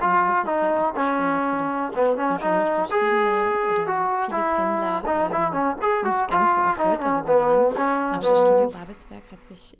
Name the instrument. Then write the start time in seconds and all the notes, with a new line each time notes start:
trombone
0.00 F4
0.45 D#4
0.95 C#4
1.95 B3
2.16 C#4
2.40 D#4
2.90 G#4
3.86 F#4
4.31 E4
5.06 D#4
5.32 E4
5.52 C#4
5.81 G#4
6.04 F#4
6.31 F4
6.77 D#4
6.99 C#4
7.26 B3
7.76 C#4
8.21 B3